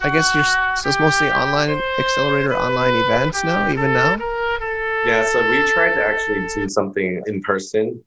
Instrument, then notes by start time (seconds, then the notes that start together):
oboe
0.00 F#4
0.83 G4
1.67 C5
2.49 B4
3.32 G4
3.75 A4
4.19 A#4
4.59 A4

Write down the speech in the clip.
I guess you're so it's mostly online accelerator, online events now, even now. Yeah, so we tried to actually do something in person.